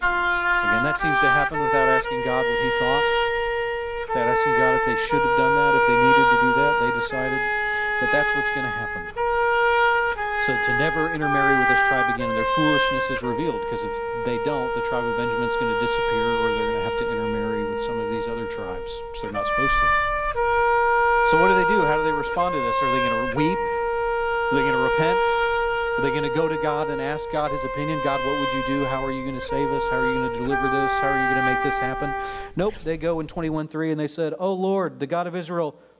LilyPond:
\new Staff \with { instrumentName = "oboe" } { \time 4/4 \tempo 4 = 59 f'4 g'8 a'8 ais'2 | a'4 ais'2 gis'4~ | gis'4 ais'4 gis'4 g'4 | c''4 ais'2.~ |
ais'2. d''4 | ais'2 c''4 ais'4~ | ais'2. c''4~ | c''4 ais'4 g'2 | }